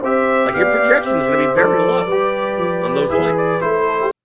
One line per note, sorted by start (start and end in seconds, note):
0.00 0.52 C4
0.00 1.56 G4
0.00 0.51 C5
0.00 0.53 E5
0.53 1.04 B3
0.53 1.03 D5
0.53 1.04 F5
1.03 1.56 C4
1.03 2.05 C5
1.03 1.56 E5
1.56 2.06 F3
1.56 2.07 A4
1.56 3.09 D5
2.05 2.57 G3
2.05 3.09 G4
2.05 3.85 B4
2.57 3.08 F3
3.09 3.60 E3
3.09 3.61 G#4
3.09 3.35 E5
3.37 3.61 D5
3.61 4.11 A3
3.61 4.11 E4
3.61 4.11 C5
3.86 3.99 A4
4.01 4.11 G4